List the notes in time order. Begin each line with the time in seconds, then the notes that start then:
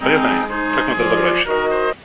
0.00 G#3 C4 D#4 G#4
0.48 D#4 G#4 C5
0.95 F3 F4 D5
1.44 D#3 F#4 A#4 D#5
1.70 C5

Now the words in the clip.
Понятно или нет? Так мы это разобрали вчера.